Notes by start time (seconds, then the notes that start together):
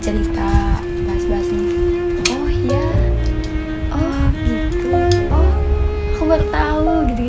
0.00 E4
0.79 F4
3.15 D#4
3.94 C#4
4.33 D#4
4.70 F4
5.34 F#4
5.50 G#4